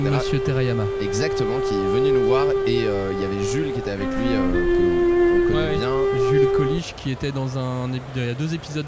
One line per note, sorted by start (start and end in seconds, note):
0.00 3.96 G4
3.98 4.53 C4
4.53 5.66 F4
5.66 6.78 G4